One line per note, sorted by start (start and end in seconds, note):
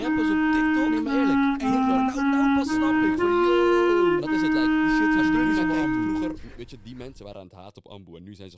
0.00 1.04 D#4
1.04 1.56 C#4
1.59 2.12 C4
2.13 2.65 C#4
2.65 3.17 D#4
3.17 4.22 F4
4.23 6.33 D#4